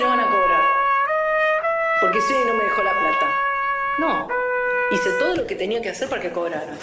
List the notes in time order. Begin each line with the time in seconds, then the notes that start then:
0.00 C#5
1.07 D#5
1.62 E5
2.12 C#5
4.29 B4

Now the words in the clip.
no van a cobrar. Porque Scioli no me dejó la plata. No, Hice todo lo que tenía que hacer para que cobraran.